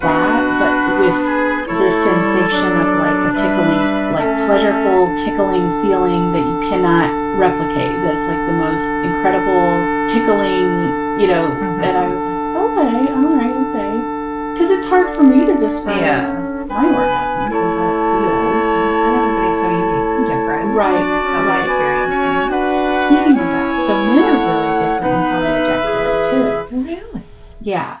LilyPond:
<<
  \new Staff \with { instrumentName = "flute" } { \time 4/4 \tempo 4 = 72 b'2 cis''4 d''4 | e''2 fis''2~ | fis''1~ | fis''1~ |
fis''1 | gis''4 a''2.~ | a''2 gis''4 fis''4 | gis''4 fis''4. e''4. | }
  \new Staff \with { instrumentName = "oboe" } { \time 4/4 fis'4. gis'8 a'2 | b'4 a'2.~ | a'1~ | a'1~ |
a'1 | b'4 cis''2.~ | cis''4 d''4. cis''8 b'4 | cis''2 b'2 | }
  \new Staff \with { instrumentName = "clarinet" } { \time 4/4 d'2 e'4 d'4~ | d'4 cis'4 d'2~ | d'1~ | d'1~ |
d'1~ | d'4 e'2.~ | e'4 fis'2. | e'2 dis'4 gis'4 | }
  \new Staff \with { instrumentName = "bassoon" } { \time 4/4 b,4 b4 a8 g8 fis4 | g4 a4 d2~ | d1~ | d1~ |
d2 d'4 cis'4 | b4 a2.~ | a4 d'8 cis'8 b8 cis'8 d'4 | cis'8 b8 a4 b4 e4 | }
>>